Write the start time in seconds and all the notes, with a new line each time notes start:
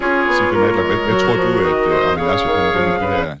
0.00 C#4 F4 G#4 C#5
0.26 B3
0.53 A#3 A#4
0.81 G#3
1.08 F#3 F#4
1.35 F3
1.62 D#3 D#5
1.90 C5
2.16 C#3 G#4 C#5 F5
2.45 D#3
2.73 F3
3.00 C#3 B4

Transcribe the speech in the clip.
Sigfrid Madlock, hvad, hvad tror du, at uh, Armin Laschet han vil med de her,